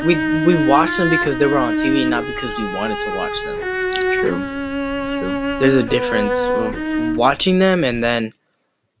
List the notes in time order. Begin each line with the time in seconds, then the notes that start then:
0.00 D#4
0.84 F4
1.28 D#4
2.13 G#4
3.62 F#4
4.29 C#4
5.87 B3
6.74 D#4